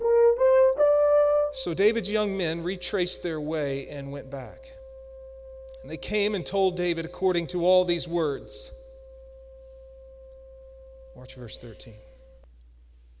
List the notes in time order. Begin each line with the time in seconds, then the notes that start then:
0.00 A#4
0.36 C5
0.77 D5
1.54 C5